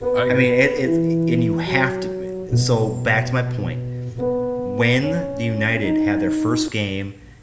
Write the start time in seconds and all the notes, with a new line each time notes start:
0.01 B3
0.84 E3
1.65 F#3
2.50 B2
4.19 B3
5.00 C#4
5.82 D#4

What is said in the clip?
I, I mean, it, it and you have to. So back to my point. When the United have their first game